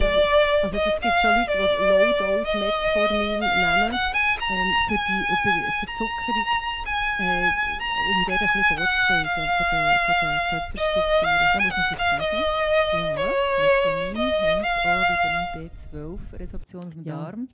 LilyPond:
\new Staff \with { instrumentName = "violin" } { \time 4/4 \tempo 4 = 123 d''4. dis''8 f''4 d''4~ | d''4 dis''2 f''4 | fis''8 gis''8 ais''4 gis''2 | ais''2 gis''2 |
ais''4 gis''4 fis''4 f''4~ | f''2 dis''4 f''8. gis''16 | fis''8 f''8 dis''2 cis''4~ | cis''4 dis''4 f''2 | }